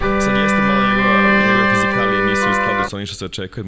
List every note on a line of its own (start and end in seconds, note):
0.00 2.89 G3
0.00 2.39 G4
0.00 0.97 B4
0.00 2.87 D5
0.97 1.92 C5
1.92 2.89 B4
2.40 2.88 F4